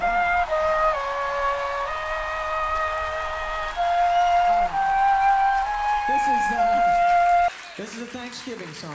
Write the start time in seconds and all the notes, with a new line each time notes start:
0.00 F5
0.47 D#5
0.93 C#5
1.86 D#5
3.75 F5
4.71 G5
5.63 G#5
6.57 F5